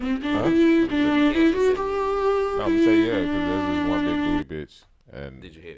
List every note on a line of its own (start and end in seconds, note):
0.00 0.21 C4
0.22 0.43 D4
0.43 0.87 E4
0.90 1.34 D4
1.34 1.53 E4
1.53 1.75 F#4
1.75 2.64 G4
2.65 3.09 E4
3.10 4.42 D4